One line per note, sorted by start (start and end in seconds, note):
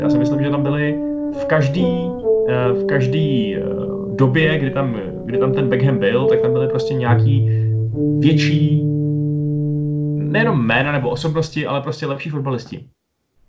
0.00 1.32 D4
1.32 1.76 C#4
1.78 2.22 B3
2.22 2.61 A3
2.61 4.37 G3
4.42 5.30 F#3
5.30 6.18 G3
6.19 7.06 A3
7.06 7.93 A2
7.93 10.58 D3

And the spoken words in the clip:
Já si myslím, že tam byli v každý Eh, v každé eh, době, kdy tam, kdy tam ten Beckham byl, tak tam byly prostě nějaký větší nejenom jména nebo osobnosti, ale prostě lepší fotbalisti.